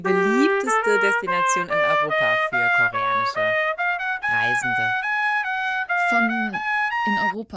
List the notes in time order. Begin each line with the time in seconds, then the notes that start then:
0.04 G4
0.66 A4
0.82 A#4
1.27 C5
1.69 D5
2.09 D#5
2.52 F5
2.92 C#5
3.34 D#5
3.77 F5
3.98 F#5
4.21 G#5
4.62 F#5
5.02 G#5
5.44 F#5
5.88 F5
6.28 F#5
6.52 G#5
6.90 A#5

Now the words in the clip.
beliebteste Destination in Europa für koreanische Reisende? Von in Europa,